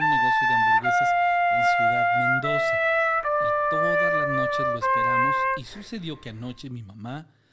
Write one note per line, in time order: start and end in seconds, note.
0.00 0.80 A5
0.83 2.43 F5
2.43 3.23 E5
3.24 4.81 D5
4.81 5.61 C5